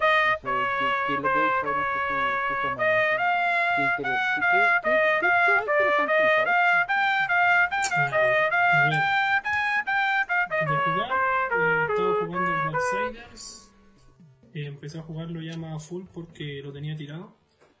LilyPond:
\new Staff \with { instrumentName = "trumpet" } { \time 4/4 \tempo 4 = 146 dis''4 cis''2 c''4 | cis''2~ cis''8. dis''4 f''16~ | f''4.~ f''16 fis''4 f''4 dis''16~ | dis''8. f''4 d''4 dis''4 f''16~ |
f''8. g''4 f''4 g''8 f''8 dis''16~ | dis''8. f''4 g''4~ g''16 gis''4 | g''4 f''8 dis''8 cis''4 c''4 | ais'4 gis'4 cis''4 b'4 | }